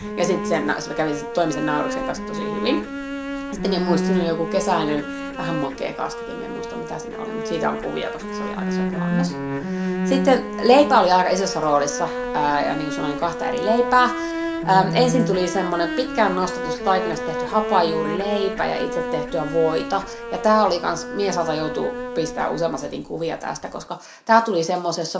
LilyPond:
\new Staff \with { instrumentName = "cello" } { \time 4/4 \tempo 4 = 84 gis4 ais4 c'4 gis4 | cis'4 fis4 gis4 cis'8 c'8 | ais2 a4 ais8 gis8 | fis8 f8 cis8 fis4 gis4 ais8~ |
ais8 b4 cis'4 b4 e'8~ | e'8 e4 e'8 dis'8 cis'8 b8 a8 | b8 a8 gis8 a8 b4 cis'4 | ais4 b2. | }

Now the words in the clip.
Ja sitten se, kävi toimi sen nauriksen kanssa tosi hyvin. Sitten minä muistin, siinä oli joku kesäinen, vähän makea kastikin, minä en muista mitä siinä oli, mutta siitä on kuvia, koska se oli aika söpö annos. Sitten leipä oli aika isossa roolissa, ää, ja niin kuin sanoin, kahta eri leipää. Ähm, ensin tuli semmoinen pitkään nostatus taikinasta tehty hapajuurileipä ja itse tehtyä voita. Ja tämä oli kans, miesata joutuu pistää useamman setin kuvia tästä, koska tämä tuli semmoisessa